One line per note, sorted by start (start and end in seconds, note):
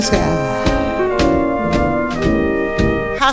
0.00 1.08 G#3
0.00 1.07 C4
0.00 1.08 D#5
0.00 1.08 G5
1.08 2.16 A#3
1.08 2.16 F4
1.08 2.16 D5
1.08 2.14 F5
2.14 3.19 G3
2.14 3.19 G4
2.14 3.19 A#4
2.14 3.19 D#5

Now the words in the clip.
sky. How